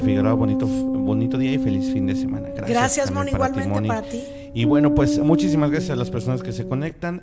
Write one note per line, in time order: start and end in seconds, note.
0.00 2.30 C4
2.30 4.60 C#4
4.60 5.73 D4
5.73 6.89 F#3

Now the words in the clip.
Figueroa, bonito, bonito día y feliz fin de semana. Gracias. Gracias Mónica, igualmente para ti. Y bueno, pues muchísimas gracias a las personas que se conectan.